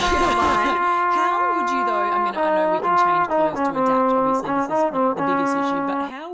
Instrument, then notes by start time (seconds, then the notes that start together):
trombone
0.00 F4
2.35 D#4
2.82 F4
3.29 D#4
3.55 C#4
3.73 C4
4.45 C#4
4.69 D#4
4.92 C4
5.18 C#4